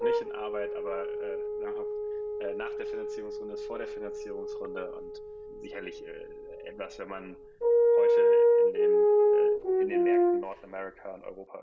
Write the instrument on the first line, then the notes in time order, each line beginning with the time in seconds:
horn
0.00 A#4
0.23 G#4
7.61 A#4
8.74 G#4
9.63 F#4
9.90 F4